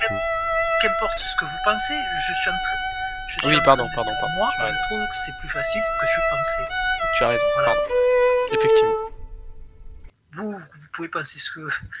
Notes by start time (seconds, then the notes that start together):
0.00 E5
1.21 F#5
3.43 E5
3.73 F#5
5.54 E5
6.69 F#5
6.99 E5
7.27 D5
7.88 B4
8.48 A4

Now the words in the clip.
qu'im-. Qu'importe ce que vous pensez, je suis en train. Je suis Oui, en train pardon, de pardon, dire, pardon, Moi, je trouve que c'est plus facile que je pensais. Tu as raison, Voilà. pardon. Effectivement. Vous, vous pouvez penser ce que.